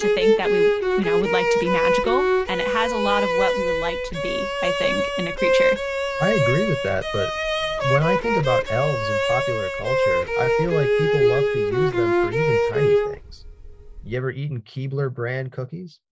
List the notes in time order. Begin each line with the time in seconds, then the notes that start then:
0.00 G#4
0.19 A4
0.42 G#4
0.81 F#4
1.03 G#4
1.23 A#4
1.64 B4
2.05 F#4
2.46 B4
4.13 C#5
5.37 C5
5.75 C#5
7.01 D#5
7.80 C#5
8.01 B4
8.22 A#4
8.43 C5
8.65 C#5
9.83 C5
10.26 A#4
10.69 G#4
11.71 F#4
11.92 F4
12.31 A#4
12.73 G#4